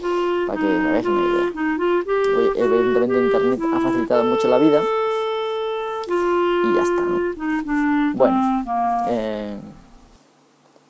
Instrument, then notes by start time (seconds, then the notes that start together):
clarinet
0.00 F4
0.51 D#4
1.01 F4
1.53 D#4
1.77 F4
2.05 G4
2.57 F#4
3.06 G4
3.56 E4
4.10 A4
6.07 F4
7.36 D#4
7.64 D4
8.15 C4
8.64 A#3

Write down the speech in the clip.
para que hagáis una idea. evidentemente Internet ha facilitado mucho la vida y ya está, ¿no? Bueno, eh,